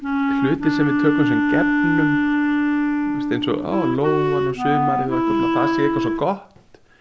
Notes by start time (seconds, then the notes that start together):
0.00 C#4
0.59 D4
3.68 E4
4.00 F#4
4.54 B3
5.07 E4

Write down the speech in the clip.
hluti sem við tökum sem gefnum. Veist, eins og á, lóan og sumarið og eitthvað svona, það sé eitthvað svo gott